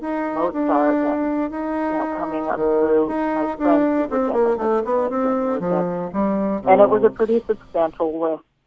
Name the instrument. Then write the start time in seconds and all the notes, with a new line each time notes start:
bassoon
0.00 D#4
0.52 D4
1.50 D#4
2.56 D#3
3.06 D#4
3.58 D4
4.09 C4
4.32 A#3
4.57 A3
4.84 B3
5.09 C4
5.59 F3
6.12 G3
6.61 C3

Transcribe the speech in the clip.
Mozart and you know coming up through my friends who were dead, my friends' parents who I knew were dead, and it was a pretty substantial list.